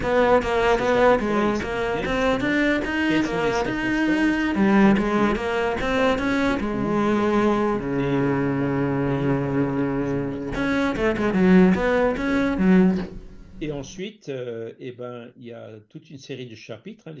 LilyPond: \new Staff \with { instrumentName = "cello" } { \time 4/4 \tempo 4 = 148 b4 ais4 b4 gis4 | ais4 c'4 d'4 dis'4 | ais4 dis'2~ dis'16 g8.~ | g16 gis4 ais4 c'4 cis'8.~ |
cis'16 gis2. cis8.~ | cis1~ | cis2 cis'4 a8 gis8 | fis4 b4 cis'4 fis4 | }